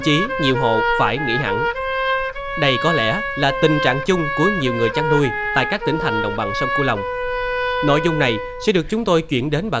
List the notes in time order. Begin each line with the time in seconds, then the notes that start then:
0.00 C#5
0.28 C5
0.53 A#4
1.15 G#4
1.45 A#4
1.74 C5
2.34 C#5
3.47 C5
4.09 C#5
4.64 C5
4.93 A#4
5.21 G#4
5.80 A#4
6.39 C#5
6.95 B4